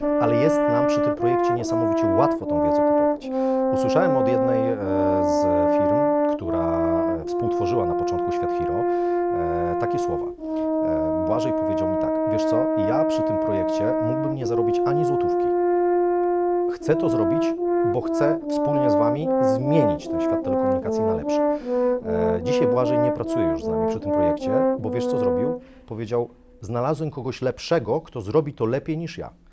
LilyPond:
\new Staff \with { instrumentName = "horn" } { \time 4/4 \tempo 4 = 75 d'4. f'8 e'4 d'4 | c'2 d'2 | e'4 f'2.~ | f'4 dis'2.~ |
dis'2 f'2~ | f'4 e'4 f'8 e'8 d'4 | c'8 d'8 e'8 c'8 a8 d'8 b8 a8 | b8 d'8 e'8 a8 d'8 c'8 b4 | }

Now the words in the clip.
ale jest nam przy tym projekcie niesamowicie łatwo tą wiedzę kupować. Usłyszałem od jednej e, z firm, która e, współtworzyła na początku Świat Hero, takie słowa. Błażej powiedział mi tak: Wiesz co, ja przy tym projekcie mógłbym nie zarobić ani złotówki. Chcę to zrobić, bo chcę wspólnie z Wami zmienić ten świat telekomunikacji na lepszy. E, dzisiaj Błażej nie pracuje już z nami przy tym projekcie, bo wiesz co zrobił? Powiedział, znalazłem kogoś lepszego, kto zrobi to lepiej niż ja.